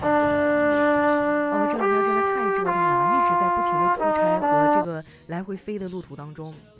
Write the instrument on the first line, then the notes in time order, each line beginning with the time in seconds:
trombone
0.02 D4
1.79 G4
2.66 F4
3.99 D#4
4.40 D4